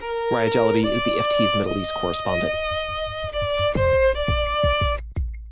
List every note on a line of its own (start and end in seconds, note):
0.00 0.83 A#4
0.83 1.65 D5
1.65 3.32 D#5
3.33 3.74 D5
3.75 4.14 C5
4.14 4.97 D5